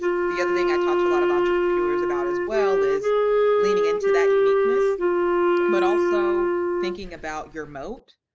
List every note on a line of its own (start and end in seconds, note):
0.00 2.50 F4
2.50 3.00 G4
3.00 4.00 G#4
4.00 4.97 G4
4.97 6.97 F4